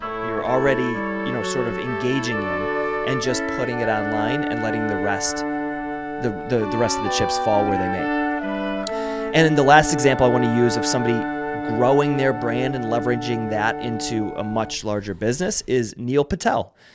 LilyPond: <<
  \new Staff \with { instrumentName = "flute" } { \time 4/4 \tempo 4 = 130 cis''1~ | cis''4 d''2 e''4 | fis''1~ | fis''2~ fis''16 a''4 g''8.~ |
g''4~ g''16 fis''4 e''4.~ e''16~ | e''16 fis''2.~ fis''8.~ | fis''1~ | fis''1 | }
  \new Staff \with { instrumentName = "oboe" } { \time 4/4 e'4 a'2.~ | a'1~ | a'1~ | a'2~ a'16 d''4.~ d''16~ |
d''8. a'4. b'4 a'8.~ | a'1~ | a'1~ | a'1 | }
  \new Staff \with { instrumentName = "clarinet" } { \time 4/4 a4 e'2 fis'4 | g'8 e'8 fis'2 e'4 | d'1~ | d'2~ d'16 fis'4.~ fis'16~ |
fis'16 e'4 d'2 cis'8.~ | cis'16 d'2.~ d'8.~ | d'1~ | d'1 | }
  \new Staff \with { instrumentName = "bassoon" } { \time 4/4 a,4 a4 g4 fis4 | a4 d2 cis'4 | d'2 d2~ | d2~ d16 d'8 cis'8 b8.~ |
b16 cis'4 d'4 g4 a8.~ | a16 d2.~ d8.~ | d1~ | d1 | }
>>